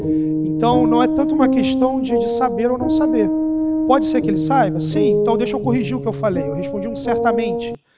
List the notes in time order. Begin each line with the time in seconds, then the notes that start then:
0.00 D#3
0.71 D#4
1.39 C4
2.08 A#3
2.81 D#4
4.20 D#3
4.93 G#3
5.63 C#3
6.34 C#4
7.05 A#3